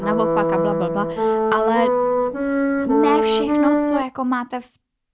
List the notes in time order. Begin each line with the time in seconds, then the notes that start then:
0.00 E3
1.15 A3
1.73 B3
2.32 C#4
2.87 A3
3.45 D4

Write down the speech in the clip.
naopak a bla, bla, bla. Ale ne všechno, co jako máte v